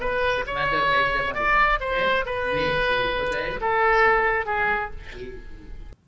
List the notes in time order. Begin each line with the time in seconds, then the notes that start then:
0.00 B4
0.46 C#5
1.34 D5
1.80 C5
2.25 B4
3.61 A4
4.45 G#4